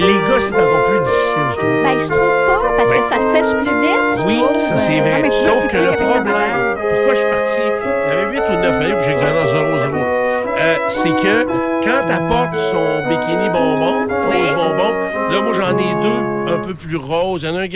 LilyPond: <<
  \new Staff \with { instrumentName = "trumpet" } { \time 4/4 \tempo 4 = 115 d''4 f''4 d''4 dis''4 | f''4 d''4 c''8 ais'8 f''4 | g''2 gis''4 fis''4 | f''4 dis''2 e''4 |
fis''4 e''2 dis''4 | e''4 fis''4 gis''2 | fis''2 gis''4 f''4 | dis''2 cis''2 | }
  \new Staff \with { instrumentName = "horn" } { \time 4/4 ais'4 c''4. ais'4. | c''4 ais'4 a'4 ais'4~ | ais'4 c''2 ais'4 | gis'8 ais'8 c''2 cis''4 |
dis''4 cis''2 b'4~ | b'1 | cis''4 b'8 a'8 gis'2 | ais'4 gis'8 fis'8 f'2 | }
  \new Staff \with { instrumentName = "trombone" } { \time 4/4 g'4 f'2 g'4 | f'2 dis'4 f'4 | dis'2. cis'8 dis'8 | f'8 g'8 gis'2. |
a'4 gis'4 g'4 fis'4 | e'4 fis'4 e'2~ | e'4 dis'2 cis'4~ | cis'4 c'4 gis2 | }
  \new Staff \with { instrumentName = "tuba" } { \time 4/4 g4 a4 ais4 dis4 | a4 ais4 c'4 d'4 | dis'8 d'8 c'8 ais8 gis4 ais8 c'8 | cis'4 gis2 cis'4~ |
cis'8 c'8 cis'8 b8 ais4 b4 | cis'4 dis'4 e'4 e4 | a4 b4 c'4 cis'4 | fis4 gis4 cis2 | }
>>